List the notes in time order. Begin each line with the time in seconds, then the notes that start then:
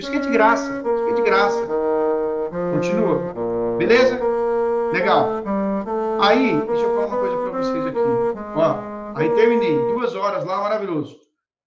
0.02 C#4
0.83 A#3
1.67 D#3
2.51 F3
3.34 A#2
4.19 A#3
5.00 A3
5.44 G3
5.84 A3
6.66 A#3
7.09 B3
7.51 C4
7.93 A#3
8.33 G#3
9.16 A#3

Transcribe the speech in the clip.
Isso aqui é de graça. Isso aqui é de graça. Continua. Beleza? Legal. Aí, deixa eu falar uma coisa para vocês aqui. Ó, aí terminei. Duas horas lá, maravilhoso.